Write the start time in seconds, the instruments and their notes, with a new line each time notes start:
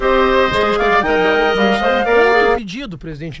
0.00 bassoon C4, clarinet G4, oboe C5, flute D#5
0.52 bassoon G#3, clarinet G#4
0.77 oboe D5, flute F5
1.02 bassoon D#4, clarinet A#4, oboe D#5, flute G5
1.54 bassoon G3, flute F5
1.79 bassoon G#3, clarinet C5
2.05 bassoon A#3, clarinet A#4, oboe D5
2.31 clarinet G#4